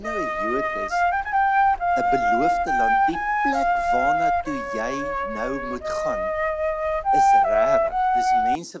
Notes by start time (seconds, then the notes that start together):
0.03 D#5
0.89 F5
1.11 G5
1.24 G#5
1.32 G5
1.79 F5
2.66 G5
3.12 G#5
3.53 F5
4.44 C#5
5.80 D#5
7.03 G5
7.44 E5
7.89 F#5